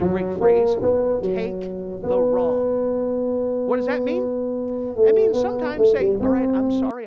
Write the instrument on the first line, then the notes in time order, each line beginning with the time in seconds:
tuba
0.00 F#3
0.41 A#3
0.82 B3
1.21 F#3
2.03 B3
4.96 A3
5.32 B3
5.77 A3
5.99 G3
6.20 C4